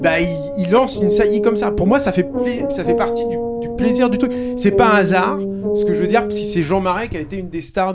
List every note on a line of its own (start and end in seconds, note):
0.00 0.94 C#4
0.95 1.86 G#3
1.86 2.33 C#4
2.34 2.57 B3
2.59 2.83 C#4
2.84 3.78 A#3
3.78 4.70 B3
4.70 5.62 G3
5.62 6.55 G#3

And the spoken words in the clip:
ben il, il lance une saillie comme ça. Pour moi, ça fait pla- ça fait partie du, du plaisir du truc. C'est pas un hasard. Ce que je veux dire, si c'est Jean Marais qui a été une des stars